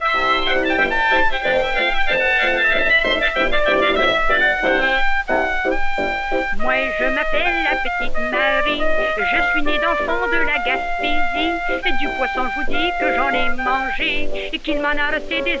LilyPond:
\new Staff \with { instrumentName = "trumpet" } { \time 4/4 \tempo 4 = 137 e''4 fis''8 g''8 a''4 g''4~ | g''4 fis''4 e''2 | d''4 e''4 fis''4 g''4 | fis''4 g''2 dis''4~ |
dis''4 g''4 f''8 dis''8 d''4 | dis''4 f''4 d''4 ais'4 | f''2. g''4~ | g''4 f''2 g''4 | }